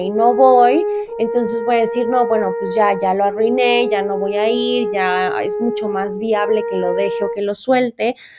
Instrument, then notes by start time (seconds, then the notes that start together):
horn
0.00 G#4
1.08 A#4
3.20 G#4
6.33 A#4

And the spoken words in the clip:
y no voy, entonces voy a decir, no, bueno, pues ya, ya lo arruiné, ya no voy a ir, ya es mucho más viable que lo deje o que lo suelte,